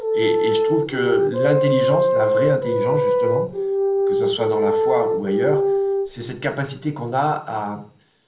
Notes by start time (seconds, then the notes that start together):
0.00 A4
0.90 G4
1.32 C5
2.60 B4
3.53 G4
4.36 A4
5.23 G4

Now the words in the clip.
Et, je trouve que l'intelligence, la vraie intelligence, justement, que ce soit dans la foi ou ailleurs, c'est cette capacité qu'on a à,